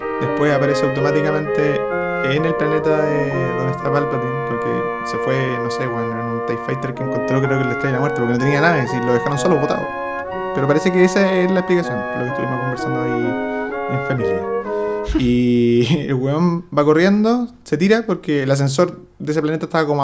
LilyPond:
<<
  \new Staff \with { instrumentName = "trumpet" } { \time 4/4 \tempo 4 = 127 dis''1 | f''4 d''4 dis''2 | d''1~ | d''2~ d''8. dis''4 f''16~ |
f''8. fis''4 gis''4 ais''4 gis''16~ | gis''4.~ gis''16 ais''2~ ais''16~ | ais''4 gis''2 fis''4~ | fis''4 f''4 dis''8 cis''8 b'4 | }
  \new Staff \with { instrumentName = "horn" } { \time 4/4 ais'4 c''4 cis''4 c''4~ | c''4 ais'2 a'4 | ais'1~ | ais'2~ ais'8. gis'4~ gis'16~ |
gis'8. ais'4 b'4 ais'4 dis''16~ | dis''8. cis''2.~ cis''16~ | cis''4 dis''4 cis''8 b'8 ais'4 | gis'2 ais'4 gis'4 | }
  \new Staff \with { instrumentName = "trombone" } { \time 4/4 g'4. gis'8 ais'4 gis'4~ | gis'4 f'4 dis'4 f'4~ | f'1~ | f'2~ f'8. dis'4 cis'16~ |
cis'4.~ cis'16 f'4 fis'4~ fis'16~ | fis'8. f'4 fis'2~ fis'16~ | fis'2 f'4 fis'4 | dis'4 cis'4 ais4 dis'4 | }
  \new Staff \with { instrumentName = "tuba" } { \time 4/4 dis'8 d'8 c'4 g4 gis4 | f4 ais8 gis8 g8 c'8 f4 | ais1~ | ais2~ ais8. c'4 cis'16~ |
cis'8. ais4 gis4 fis4 b16~ | b8. cis'4 fis2~ fis16~ | fis4 b4 cis'4 dis'4 | c'4 cis'4 g4 gis4 | }
>>